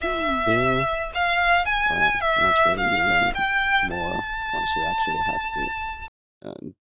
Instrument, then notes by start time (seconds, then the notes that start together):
violin
0.01 E5
1.14 F5
1.65 G#5
2.20 E5
2.77 F5
3.34 G5
3.90 A5